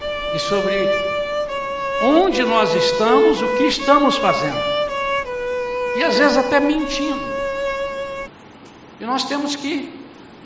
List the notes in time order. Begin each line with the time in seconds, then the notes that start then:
0.00 D5
1.48 C#5
2.30 B4
3.03 A4
3.35 B4
3.78 C#5
4.51 D5
4.88 C#5
5.24 B4
6.78 C#5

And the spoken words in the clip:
e sobre onde nós estamos, o que estamos fazendo. E às vezes até mentindo. E nós temos que